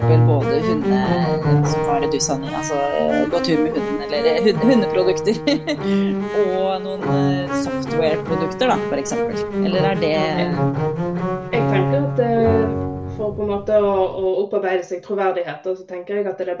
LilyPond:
\new Staff \with { instrumentName = "double bass" } { \time 4/4 \tempo 4 = 145 ais,4 ais8 a8 g8 f8 dis8 d8 | dis2 dis'4. d'8 | c'8 ais8 gis4 ais4 dis4~ | dis2 g4 gis4~ |
gis4 cis4 cis'8 c'8 ais8 gis8 | fis4 gis4 ais8 gis8 g8 dis8 | gis8 fis8 f8 cis8 dis8 f8 fis4 | cis2 fis,2 | }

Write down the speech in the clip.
både hunde... Hva er det du sa, altså gå tur med hunden, eller hundeprodukter, og noen eh, software-produkter, da, f.eks. Eller er det Jeg tenker at eh, for på en måte å, å opparbeide seg troverdighet, så tenker jeg at det er